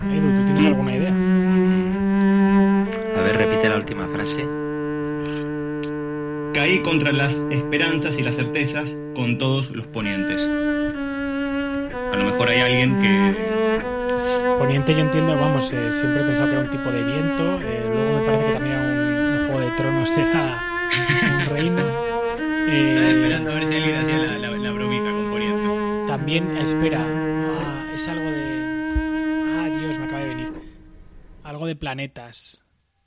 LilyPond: \new Staff \with { instrumentName = "cello" } { \time 4/4 \tempo 4 = 63 g4 fis4 g4 a4 | d1~ | d2~ d8 d'4 cis'8~ | cis'8 b4 g8 a8 b4 c'8~ |
c'8 d'4 cis'4 a4 d'8~ | d'8 e'4 f'4 ais4 dis'8~ | dis'8 dis4 gis2 dis8~ | dis4 dis'2. | }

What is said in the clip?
Edu, ¿tú tienes Mm. alguna idea? A ver, repite la última frase. Caí contra las esperanzas y las certezas con todos los ponientes. A lo mejor hay alguien que, Poniente yo entiendo, vamos, eh, siempre he pensado que era un tipo de viento, eh, luego me parece que también era un, en Juego de Tronos era un reino. Eh, Estaba esperando a ver si alguien hacía la, la- la bromita con Poniente. También, eh, espera, ah, es algo de... Ah, Dios, me acaba de venir. Algo de planetas.